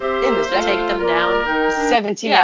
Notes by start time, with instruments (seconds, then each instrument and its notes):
0.00 bassoon C4, clarinet G4, oboe C5, flute E5
0.22 bassoon A#3
0.49 bassoon A3, clarinet F4, flute F5
0.98 bassoon A#3, oboe A#4, flute D5
1.45 bassoon D#3, clarinet D#4, flute G5
1.76 clarinet D4